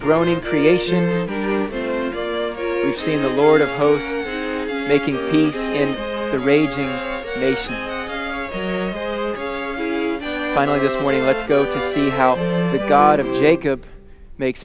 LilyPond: <<
  \new Staff \with { instrumentName = "violin" } { \time 4/4 \tempo 4 = 141 ais'8 c''8 d''4 c''4 ais'4 | c''4 d''4 cis''4 dis''4 | f''4 fis''2 f''4 | dis''2. f''4~ |
f''4 fis''4 gis''8 fis''8 f''4 | dis''2 f''2 | g''4 e''4 f''4 g''8 f''8 | e''4 d''2 c''4 | }
  \new Staff \with { instrumentName = "violin" } { \time 4/4 f'4 ais'4 a'4 g'4 | f'2 ais'4 gis'4~ | gis'4 ais'4 gis'2 | g'4 gis'4 c''4 cis''4~ |
cis''2 dis''4. cis''8~ | cis''4 c''4 cis''4 gis'4 | d''4 c''2 d''4~ | d''8 c''4. b'4 g'4 | }
  \new Staff \with { instrumentName = "viola" } { \time 4/4 d'8 dis'8 f'4. dis'8 d'4 | c'4 ais4 f'4 dis'4 | cis'2 dis'4 cis'4 | ais4 c'8 dis'8 gis'2~ |
gis'4 ais'4 gis'2 | ais'4 gis'2 e'4 | d'4 g'4 a'4 g'4~ | g'8 a'16 ais'16 a'4 g'8 f'8 e'4 | }
  \new Staff \with { instrumentName = "cello" } { \time 4/4 ais,4 ais4 f4 g4 | a4 ais2 c'4 | cis'4 ais4 c'4 cis'4~ | cis'4 c'4 gis4 cis'4 |
c'4 ais4 c'4 cis'4 | fis4 gis4 cis'2 | b4 c'4 a4 b4 | c'4 f4 g4 c4 | }
>>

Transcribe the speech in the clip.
groaning creation. We've seen the Lord of hosts making peace in the raging nations. Finally, this morning, let's go to see how the God of Jacob makes